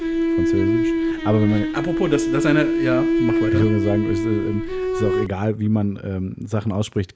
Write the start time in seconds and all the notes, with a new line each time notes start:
0.00 E4
1.17 D#4
1.74 E4
4.68 F#4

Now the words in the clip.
französisch. Aber wenn man, Apropos, das, das ist eine, ja, mach ich weiter. würde sagen, ist, ähm, ist auch egal, wie man ähm, Sachen ausspricht.